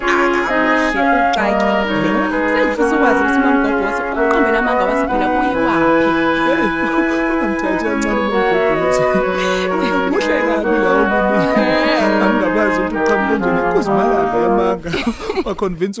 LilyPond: <<
  \new Staff \with { instrumentName = "flute" } { \time 4/4 \tempo 4 = 130 cis''4 dis''4 f''4 dis''4 | cis''4 b'4 ais'4 gis'4~ | gis'4 e''4 dis''8 e''8 fis''4 | gis''1~ |
gis''2 fis''8 e''8 dis''4 | cis''2 b'4 cis''4 | dis''2 cis''4 c''4 | ais'4 gis'4 g'4 f'4 | }
  \new Staff \with { instrumentName = "oboe" } { \time 4/4 gis'2. ais'4~ | ais'4 gis'4 fis'2 | f'4 fis'2 b'4~ | b'1~ |
b'4 cis''2~ cis''8 b'8~ | b'4 ais'4 gis'4 fis'4~ | fis'4 gis'4 ais'4 gis'4 | g'4 f'4 dis'2 | }
  \new Staff \with { instrumentName = "clarinet" } { \time 4/4 f'4 dis'4 cis'4 ais4 | dis'2 cis'2~ | cis'2 b8 cis'8 dis'4 | e'1~ |
e'2 fis'2~ | fis'2 dis'8 e'8 dis'8 cis'8 | b8 cis'8 dis'2.~ | dis'8 cis'8 c'8 ais16 gis16 ais2 | }
  \new Staff \with { instrumentName = "bassoon" } { \time 4/4 cis'4 c'4 cis'4 g4~ | g4 gis4 ais8 b8 cis'4~ | cis'4 ais4 b4 b,4 | e2. e'4~ |
e'8 dis'8 cis'8 b8 ais4 b4 | fis2 gis4 ais4 | b2 g4 gis4 | dis4 f4 g8 gis8 ais4 | }
>>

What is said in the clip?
akamuhle uxakile. Eh? Sengifisa ukwazi ukuthi umama Gobhozi umqambela amanga wathi phela kuyiwapi. Hey, ungamthathi kancane uma mgobhozi. Unomuhle kabi la olwimi. Eh. Angingabazi ukuthi uqhamuke nje nenkosi malanga yamanga. Wa convince